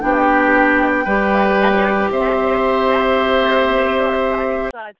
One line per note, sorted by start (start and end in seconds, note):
0.00 1.05 B3
0.00 1.05 D4
0.00 1.04 G4
0.00 2.11 G5
1.04 2.10 G3
1.04 4.71 G4
1.04 2.09 B4
2.10 4.71 C4
2.10 4.71 C5
2.10 4.71 E5